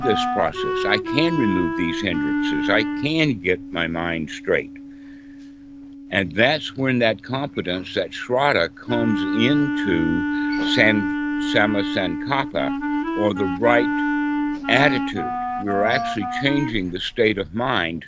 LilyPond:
\new Staff \with { instrumentName = "clarinet" } { \time 4/4 \tempo 4 = 115 b4 fis'4 e'2 | d'2 cis'2~ | cis'1~ | cis'1~ |
cis'4 d'2.~ | d'1 | cis'8 d'8 e'8 cis'8 d'2 | cis'4 b4 ais4 b8 dis'8 | }